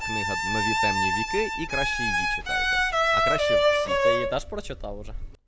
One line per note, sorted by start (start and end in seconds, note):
0.00 1.68 A5
1.69 2.41 G#5
2.45 2.92 F#5
2.92 3.38 E5
3.38 3.86 D5
3.87 4.35 C#5